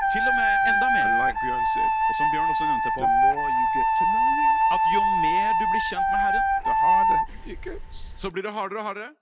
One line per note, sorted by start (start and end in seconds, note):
0.00 1.32 G5
1.34 2.99 A5
3.01 3.34 G5
3.35 5.94 A5
5.94 6.60 G5
6.63 7.29 A5